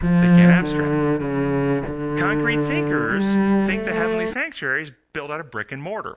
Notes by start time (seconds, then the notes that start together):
0.02 F3
0.60 D3
1.21 C#3
1.87 D3
3.08 G3
3.71 A3